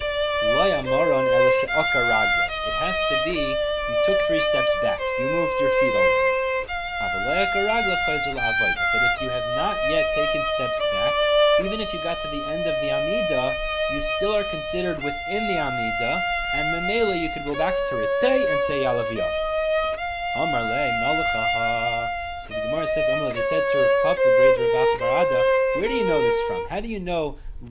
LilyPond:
\new Staff \with { instrumentName = "violin" } { \time 4/4 \tempo 4 = 72 d''4 c''4 f''4 dis''4 | d''2 c''2 | f''2 g''8 f''8 dis''4~ | dis''4 d''4 dis''2~ |
dis''2 f''2~ | f''4 cis''2 dis''4 | f''2. dis''4 | cis''4 c''8 ais'8 c''4 ais'4 | }